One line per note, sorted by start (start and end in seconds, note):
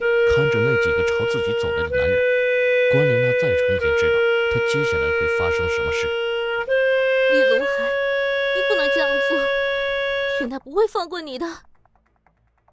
0.00 1.90 A#4
1.90 3.80 B4
3.80 6.66 A#4
6.67 7.59 C5
7.59 10.45 C#5